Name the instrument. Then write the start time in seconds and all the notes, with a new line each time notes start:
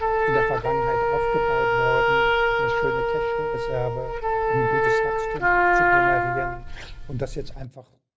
oboe
0.00 A4
0.63 A#4
4.21 A4
5.39 F4